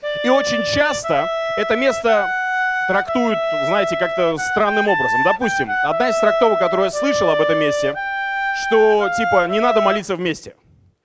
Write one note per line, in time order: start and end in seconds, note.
0.02 1.02 D5
1.02 2.05 E5
2.06 3.06 F#5
3.06 4.34 E5
4.36 4.62 F#5
4.65 4.86 G5
4.86 5.38 A5
5.40 5.65 G5
5.66 5.89 F#5
5.89 6.92 E5
6.92 7.93 D5
7.93 8.96 G5
8.99 9.48 F5
9.48 10.00 E5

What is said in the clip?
И очень часто это место трактуют, знаете, как-то странным образом. Допустим, одна из трактовок, которую я слышал об этом месте, что типа не надо молиться вместе.